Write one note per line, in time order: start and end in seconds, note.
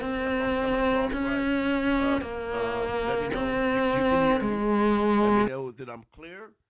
0.00 1.09 C4
1.12 2.21 C#4
2.21 3.30 A#3
3.33 4.40 C4
4.40 5.48 G#3